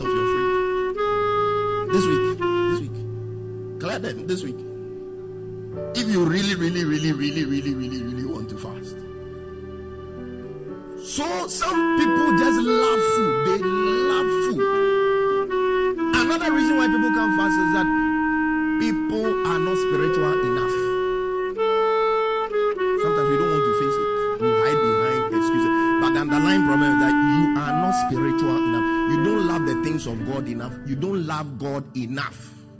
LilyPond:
\new Staff \with { instrumentName = "clarinet" } { \time 4/4 \tempo 4 = 64 fis'4 gis'4 fis'8 f'8 fis'4~ | fis'1~ | fis'1~ | fis'8 e'4 a'4 fis'4 g'8~ |
g'8 fis'8 e'8 dis'2~ dis'8~ | dis'8 fis'2~ fis'8 a'4 | gis'16 fis'16 gis'4. a'4 e'4 | d'4. b8 e'2 | }